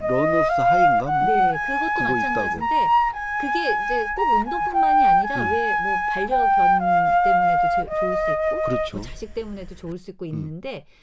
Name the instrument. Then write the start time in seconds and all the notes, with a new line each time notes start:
flute
0.00 D#5
0.49 F5
1.05 F#5
1.52 G#5
2.60 A#5
3.12 G#5
4.16 A#5
4.46 G#5
4.73 G5
5.23 G#5
6.30 G5
6.79 F5
7.86 D#5